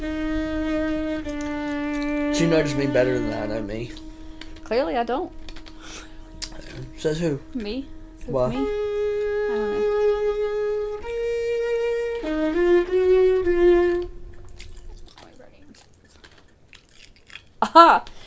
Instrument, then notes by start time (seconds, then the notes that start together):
viola
0.00 D#4
1.23 D4
3.66 D#4
8.54 G#4
11.02 A#4
12.23 D#4
12.54 F4
12.86 F#4
13.44 F4